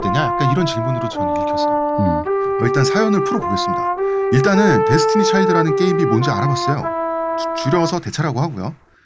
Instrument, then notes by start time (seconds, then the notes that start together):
trombone
0.00 F4
0.57 E4
1.13 D4
2.25 G4
3.40 F4
3.97 G4
4.53 A4
5.65 G4
6.20 F4
6.82 E4